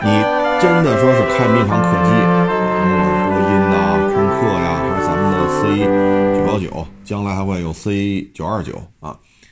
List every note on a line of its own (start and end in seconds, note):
0.00 0.84 B3
0.00 0.83 D4
0.00 0.85 D5
0.00 0.41 G5
0.43 0.84 F5
0.83 1.68 C4
0.83 1.65 G4
0.83 1.26 C5
0.83 1.67 E5
1.26 1.67 B4
1.68 2.49 F3
1.68 2.48 F4
1.68 3.33 A4
1.68 2.47 D5
2.47 3.27 F#3
2.47 2.88 D#4
2.47 3.29 C5
2.88 4.12 D4
3.27 4.10 G3
3.27 4.95 G4
3.27 4.12 B4
4.13 4.95 C3
4.13 4.93 E4
4.13 5.80 A4
4.93 5.77 D3
4.93 5.34 D4
4.93 5.77 F#4
5.35 5.75 C4
5.75 6.60 G2
5.75 6.57 B3
5.75 6.60 D4
5.75 6.62 G4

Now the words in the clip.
你 真的说是开民航客机啊，甭管是波音呐、空客呀，还是咱们的 C 九幺九，将来还会有 C 九二九啊，